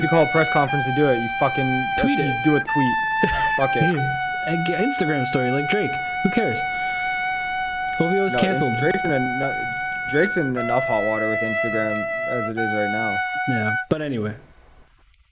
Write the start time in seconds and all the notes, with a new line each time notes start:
0.00 F#5
0.67 G5
2.66 A5
3.60 G5
3.96 F#5
10.55 E5
12.56 F#5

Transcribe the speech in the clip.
need to call a press conference to do it. You fucking Tweet you it. Do a tweet. Fuck it. Yeah. Instagram story like Drake. Who cares? OVO is No, canceled. Drake's in a, Drake's in enough hot water with Instagram as it is right now. yeah, but anyway.